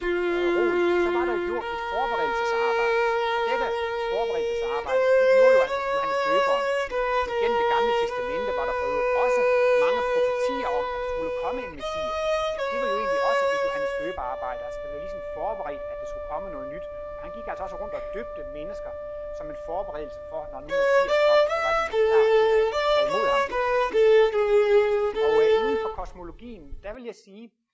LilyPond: \new Staff \with { instrumentName = "violin" } { \time 4/4 \tempo 4 = 74 f'2 ais'2~ | ais'2 c''4 cis''4~ | cis''8 b'8 ais'4 b'2~ | b'2~ b'8 dis''4 cis''8~ |
cis''4. d''2~ d''8~ | d''1~ | d''4. cis''8 d''8 e''8 a'4 | d''8 cis''8 b'8 a'8 gis'4 a'4 | }